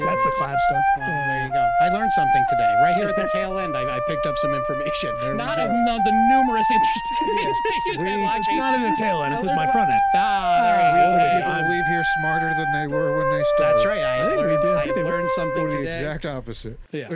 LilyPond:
\new Staff \with { instrumentName = "flute" } { \time 4/4 \tempo 4 = 121 c''4 f''8 g''8 gis''4 f''4 | g''4 f''4 dis''4 d''4~ | d''2. e''8 f''8 | g''4 a''4 ais''2 |
a''2. g''4~ | g''4 f''2 g''4~ | g''2 c''4 d''4 | dis''4 d''4 c''2 | }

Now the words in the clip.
yeah. That's the clap stuff. Well, Yeah, there you go. I learned something today. Right here at the tail end, I, I picked up some information. we Not go. of not the numerous interesting things that you said, Sweet. It's not in the tail end. It's I in my front end. Ah, there you Ah, go. Hey, People I'm- leave here smarter than they were when they started. That's right. I, think we learned. did. I I, think have they were- learned something Or the today. exact opposite. Yeah.